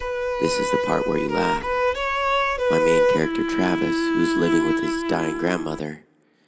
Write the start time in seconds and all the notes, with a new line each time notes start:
0.00 B4
1.28 A#4
1.62 B4
1.94 C#5
2.58 B4
3.21 E4